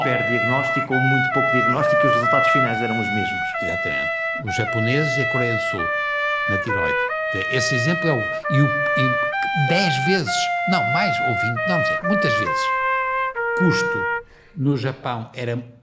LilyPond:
\new Staff \with { instrumentName = "trumpet" } { \time 4/4 \tempo 4 = 135 e''2 fis''4 e''4 | d''4 e''4 fis''2 | e''2 fis''8 e''4.~ | e''4 d''2 b'4 |
dis''2. d''4~ | d''4 g''2 f''4~ | f''2 dis''4 d''4 | c''2 ais'2 | }